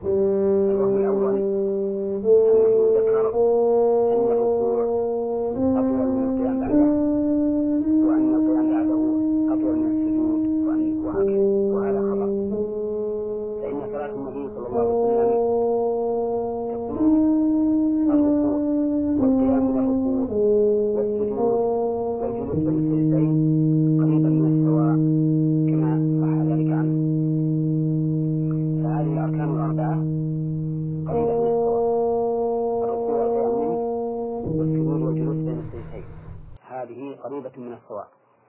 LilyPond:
\new Staff \with { instrumentName = "tuba" } { \time 4/4 \tempo 4 = 54 g2 a4 ais4~ | ais4 c'4 d'4 dis'4~ | dis'2 g4~ g16 gis8.~ | gis4~ gis16 ais2 dis'8.~ |
dis'16 d'4 c'4 gis4 ais8.~ | ais16 dis2.~ dis8.~ | dis1 | ais2. dis4 | }